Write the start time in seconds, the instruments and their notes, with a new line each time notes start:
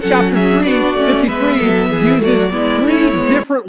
0.00 cello F#3, viola C#4, violin A4 F#5
0.34 violin G#4 E5
0.62 cello B3, viola D4, violin F#4 D5
0.94 cello A3, viola C#4
1.26 cello G#3, viola B3, violin B4 E5
1.58 cello F#3, violin A4
1.89 cello E3, violin G#4
2.18 viola A3, violin F#4
2.24 cello F#3, violin D5
2.51 cello G#3, viola B3, violin E4
2.83 cello A3, viola C#4, violin C#5
3.12 cello G#3, viola B3